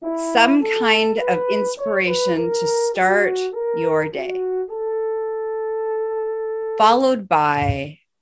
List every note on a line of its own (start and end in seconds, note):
0.02 0.60 E4
0.60 1.16 A4
1.16 1.75 B4
1.77 2.06 C#5
2.06 2.36 B4
2.36 2.94 A#4
2.94 3.52 F#4
3.52 4.11 A#4
4.13 4.68 F#4
4.68 7.03 A4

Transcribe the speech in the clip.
some kind of inspiration to start your day, followed by